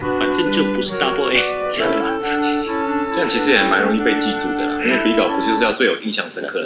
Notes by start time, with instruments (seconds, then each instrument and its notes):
0.00 double bass B3, clarinet D4 F#4, flute B4
0.43 double bass G3, clarinet B4
0.88 double bass F#3, clarinet F#4 A#4, flute C#5
1.30 double bass B3, clarinet B4, flute D5
1.76 double bass C#4, clarinet E4 A4, flute E5
1.99 flute F#5
2.08 flute G5
2.20 clarinet D4, double bass D4, flute F#5
2.65 double bass C#4, clarinet E4, flute A5
2.85 clarinet D4
3.08 clarinet E4
3.30 double bass B3, clarinet D4
3.52 double bass C#4, clarinet E4, flute G5
3.73 double bass A3, clarinet C#4, flute F#5
3.84 flute G5
3.96 clarinet D4, double bass D4, flute F#5
4.87 clarinet E4, flute E5
5.25 double bass C#4, flute A5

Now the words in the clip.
反正就不是 Double A 这样嘛。这样其实也蛮容易被记住的啦，因为比稿不就是要最有印象深刻的？